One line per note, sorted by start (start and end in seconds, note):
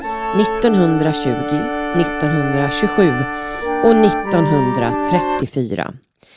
0.00 0.62 A3
0.00 3.64 A4
0.00 0.63 C#5
0.00 0.60 A5
0.63 3.59 D4
0.63 5.12 D5
0.63 3.63 F#5
3.59 3.89 A#3
3.59 4.23 D4
3.59 4.24 G5
3.92 4.22 A3
4.22 4.82 G3
4.22 5.13 G4
4.22 4.80 A#5
4.80 5.42 D4
4.80 5.40 A5
5.12 5.43 F#4
5.12 5.42 C5